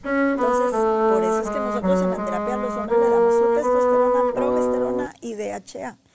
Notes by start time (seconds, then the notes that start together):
0.04 C#4
0.37 B3
0.71 A3
1.44 G#3
1.82 F#3
2.16 G#3
2.88 A#3
3.61 B3
4.33 B2